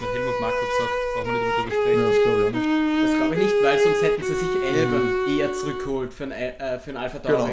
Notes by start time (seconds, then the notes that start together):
0.00 B4
1.24 A#4
1.69 G#4
2.53 D#4
3.34 G#4
4.21 F#4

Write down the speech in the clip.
Mit Helmut Marko gesagt, brauchen wir nicht mehr drüber sprechen. Ja, das glaube ich auch nicht. Das glaube ich nicht, weil sonst hätten sie sich Elbern eher zurückgeholt für ein, äh, für ein Alpha Tauri.